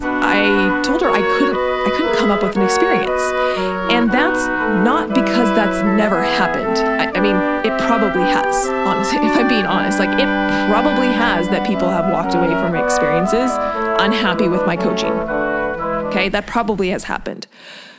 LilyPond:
<<
  \new Staff \with { instrumentName = "flute" } { \time 4/4 \tempo 4 = 118 b'2 cis''4 dis''4 | e''4 fis''4 dis''4 cis''4 | b'2 e''2~ | e''2 d''4 e''4 |
g''4 a''4. g''4.~ | g''2~ g''8 fis''8 e''4 | fis''8 e''8 d''4 e''8 d''8 cis''4 | b'4 a'4 b'2 | }
  \new Staff \with { instrumentName = "oboe" } { \time 4/4 fis'2 cis''4 b'4~ | b'4 cis''4 b'4 ais'4 | fis'2 b'4. a'8 | gis'4 a'4 g'2~ |
g'4 e''4 d''4 b'4~ | b'1 | ais'4 fis'4 e'2~ | e'8 d'8 cis'4 fis'4 e'8 d'8 | }
  \new Staff \with { instrumentName = "clarinet" } { \time 4/4 d'2 fis'2 | gis'4 fis'2~ fis'8 e'8 | dis'2 e'2 | b4 c'4 d'4 c'4 |
d'8 g'4. fis'4 d'4~ | d'2. cis'8 b8 | cis'4 b2 a4 | gis4 a2 gis4 | }
  \new Staff \with { instrumentName = "bassoon" } { \time 4/4 b,4 b4 ais4 b4 | ais8 gis8 ais4 b4 fis4 | b,4 a4 g4 fis4 | e4 a4 b4 c'4 |
b4 c'4 d'4 g4~ | g1 | fis4 b4 gis4 a4 | e4 fis8 e8 d4 e4 | }
>>